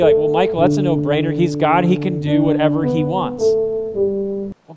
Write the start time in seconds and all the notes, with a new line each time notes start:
0.00 A3
0.57 D3
2.26 D4
2.83 B3
3.38 A3
3.94 G3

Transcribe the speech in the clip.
like, well, Michael, that's a no brainer. He's God, He can do whatever He wants. Well,